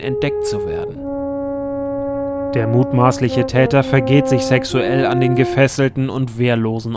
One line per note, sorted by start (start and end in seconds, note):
0.00 0.93 G#4
0.93 3.26 C#4
3.26 3.50 C4
3.52 3.75 A#3
3.76 4.69 C4
4.69 5.63 F4